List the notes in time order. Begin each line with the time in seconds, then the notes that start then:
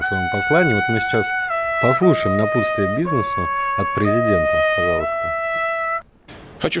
0.00 F#5
1.49 E5
2.01 D#5
3.05 C#5
4.04 D#5
5.00 E5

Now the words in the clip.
в своем послании. Вот мы сейчас послушаем напутствие бизнесу от президента, пожалуйста. Хочу,